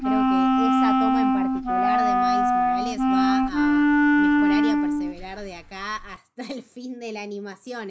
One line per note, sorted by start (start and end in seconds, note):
0.00 1.62 C4
1.63 2.95 B3
2.95 3.49 C4
3.52 5.14 D4